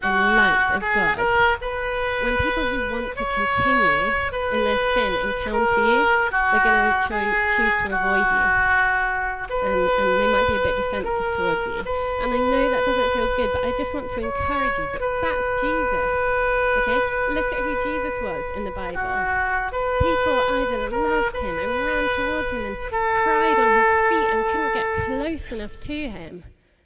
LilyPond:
\new Staff \with { instrumentName = "oboe" } { \time 4/4 \tempo 4 = 76 fis'4 gis'8 ais'8 b'2 | cis''4. b'4. ais'4 | fis'4 gis'4 fis'2 | b'2 ais'4 b'4~ |
b'2 cis''4 b'4~ | b'1 | fis'4 b'4. ais'8 b'4~ | b'4 a'2. | }